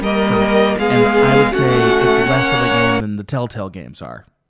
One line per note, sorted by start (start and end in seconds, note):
0.00 0.75 G3
0.00 0.79 A#3
0.00 0.77 A#4
0.00 0.77 D#5
0.78 1.53 G#3
0.78 1.52 B3
0.78 1.52 G#4
0.78 1.53 F5
1.52 2.27 A3
1.52 3.00 C#4
1.52 2.26 F#4
1.52 3.00 F#5
2.26 3.00 A#3
2.26 3.00 C#5